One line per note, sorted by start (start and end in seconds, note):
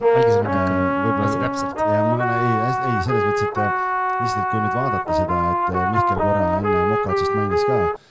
0.00 0.45 A#3
0.45 1.75 C#4
1.75 2.19 D#4
2.19 3.07 F#4
3.08 3.52 G#4
3.55 5.06 F#4
5.06 5.28 D#4
5.28 5.72 F4
5.73 5.94 F#4
5.94 6.16 F4
6.18 6.62 D#4
6.63 7.07 G#4
7.08 7.50 G4
7.50 7.94 G#4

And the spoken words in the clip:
algisel on kõik hästi täpselt. ja mul on, ei, ei selles mõttes, et lihtsalt, et kui nüüd vaadata seda, et eh, Mihkel korra enne moka otsast mainis ka,